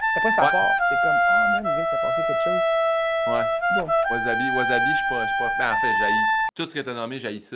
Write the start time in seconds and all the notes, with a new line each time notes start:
0.00 A5
0.40 G5
0.79 F5
1.63 E5
3.60 F5
3.87 E5
4.04 G5
5.69 A5